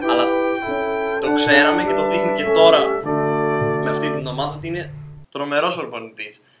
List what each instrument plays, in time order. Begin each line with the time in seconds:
0.00 tuba E4, trombone G4, horn B4, trumpet G5
0.61 trombone E4, horn A4
0.67 tuba C#4
1.22 trombone D4, tuba D4, trumpet F#5
1.83 tuba G3, horn B4, trumpet E5
2.42 tuba A3, trombone C#4, horn A4
2.72 horn G4
3.02 tuba D3, trombone A3, horn F#4, trumpet D5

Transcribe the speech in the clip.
Αλλά το ξέραμε και το δείχνει και τώρα με αυτή την ομάδα ότι είναι τρομερός προπονητής.